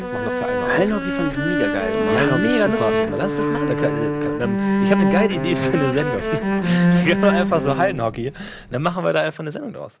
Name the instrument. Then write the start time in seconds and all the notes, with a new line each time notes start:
cello
0.00 B3
0.90 C#4
1.34 D4
1.78 A3
2.23 D4
2.64 A3
3.08 D3
4.42 G3
5.32 C3
5.73 C4
5.96 B3
6.19 A3
6.41 G3
6.62 F3
7.06 G3
7.51 C3